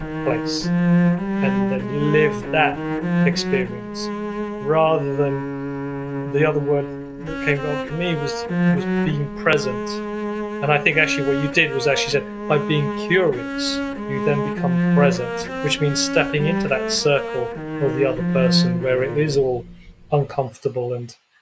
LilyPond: \new Staff \with { instrumentName = "cello" } { \time 4/4 \tempo 4 = 99 dis4 f4 g4 gis4 | cis8 dis8 f8 fis8 gis2 | cis1 | cis'8 c'8 ais4 f8 fis8 gis4~ |
gis2 cis'4 ais4 | gis2 cis'4 gis4 | f4 ais8 c'8 cis'4 g8 a8 | ais4 dis4 f4 ais,4 | }